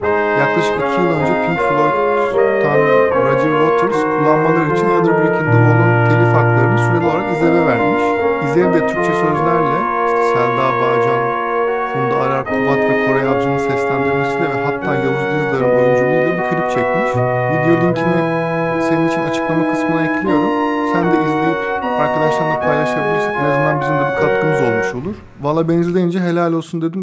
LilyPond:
<<
  \new Staff \with { instrumentName = "trumpet" } { \time 4/4 \tempo 4 = 77 c''4 f''2 dis''4 | cis''4 c''4. ais'4.~ | ais'4 f''2 dis''4 | cis''1 |
dis''4 f''2 fis''4 | dis''4. e''8 dis''4 gis''4~ | gis''2 ais''4 fis''4 | ais''4 gis''4. fis''4. | }
  \new Staff \with { instrumentName = "horn" } { \time 4/4 gis'2 cis''4. c''8~ | c''8 ais'4. a'4 f'4~ | f'4 ais'2~ ais'8 a'8 | ais'1 |
gis'2. ais'4 | fis'4 b'2.~ | b'2 ais'2 | dis''2 cis''2 | }
  \new Staff \with { instrumentName = "trombone" } { \time 4/4 dis'4 cis'8 dis'8 f'4 ais8 c'8 | cis'8 f'8 fis'4 f'8 dis'8 d'4~ | d'4. dis'8 f'8 cis'8 dis'8 f'8~ | f'2. fis'4 |
dis'4 cis'2. | b4 fis'2 e'4~ | e'2 f'4 fis'4~ | fis'2 f'4 ais'4 | }
  \new Staff \with { instrumentName = "tuba" } { \time 4/4 gis4 cis'8 c'8 ais8 gis8 g8 a8 | ais4 dis4 f4 ais,4~ | ais,4 ais8 c'8 d'8 ais8 c'8 f8 | ais1 |
c'4 cis'4 cis4 fis4 | b2 b,4 e4 | e'4 dis'4 d'4 dis'8 cis'8 | b8 ais8 b8 gis8 cis'4 fis4 | }
>>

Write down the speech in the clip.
Yaklaşık iki yıl önce Pink Floyd'tan Roger Waters kullanmaları için Another Brick in the Wall'un telif haklarını süreli olarak İzev'e vermiş. İzev de Türkçe sözlerle işte Selda Bağcan, Funda Arar, Kubat ve Koray Avcı'nın seslendirmesiyle ve hatta Yavuz Dizdar'ın oyunculuğuyla bir klip çekmiş. Video linkini senin için açıklama kısmına ekliyorum. Sen de izleyip arkadaşlarla paylaşabilirsin. En azından bizim de bir katkımız olmuş olur. Valla ben izleyince helal olsun dedim.